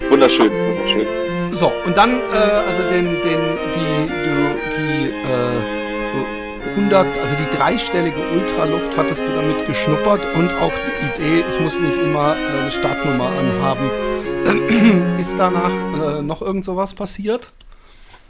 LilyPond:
<<
  \new Staff \with { instrumentName = "violin" } { \time 4/4 \tempo 4 = 118 c''2. d''4~ | d''8 dis''8 f''4 d''4 dis''4 | f''4 g''4 gis''2~ | gis''4 f''2. |
dis''4. cis''8 dis''2 | f''4 g''4 gis''2 | fis''4 f''4 dis''2 | cis''2 ais'2 | }
  \new Staff \with { instrumentName = "violin" } { \time 4/4 g'4 a'8 ais'8 c''4 ais'4~ | ais'4 c''4 ais'4. a'8 | ais'2 c''2~ | c''4 gis'2 ais'4~ |
ais'8 gis'4 g'8 gis'4 c''4 | cis''2 dis''4 cis''4 | dis''4. cis''4. c''4 | gis'2 fis'2 | }
  \new Staff \with { instrumentName = "viola" } { \time 4/4 e'4 f'2. | g'4 f'2 dis'4 | f'4 dis'2.~ | dis'4 cis'2. |
dis'4 cis'4 c'8 dis'8 gis'4~ | gis'4 ais'4 gis'8 fis'8 f'4 | dis'4 f'8 gis'8 ais'4 gis'8 fis'8 | f'4 cis'2. | }
  \new Staff \with { instrumentName = "cello" } { \time 4/4 c'4 f8 g8 a8 f8 ais4 | a8 g8 a4 ais4 c'4 | d'4 dis'4 gis2~ | gis4 cis4 cis'8 c'8 ais4 |
c'4 ais4 c'4 gis4 | cis'4 c'16 cis'16 ais8 c'4 cis'4 | c'4 cis'4 fis4 gis4 | cis4 f4 fis2 | }
>>